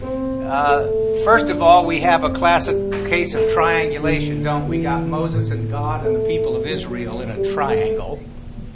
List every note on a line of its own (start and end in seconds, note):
0.01 0.66 C4
0.66 1.32 A3
1.32 1.99 D4
2.01 2.65 C4
2.65 3.31 G3
3.32 3.98 A3
3.98 4.65 D3
4.68 5.32 E3
5.32 5.98 A2
6.02 6.67 A3
6.67 7.34 F#3
7.35 7.66 G3
7.66 8.00 A3